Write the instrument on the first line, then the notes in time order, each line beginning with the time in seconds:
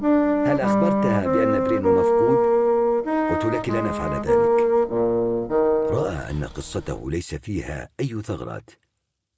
bassoon
0.00 D4
0.61 G3
1.23 C4
1.82 A#3
3.04 D#4
3.67 G#3
4.25 A#3
4.90 A#2
5.48 D#3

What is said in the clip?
هل أخبرتها بأن برينو مفقود؟ قلت لك لن أفعل ذلك. رأى أن قصته ليس فيها أي ثغرات.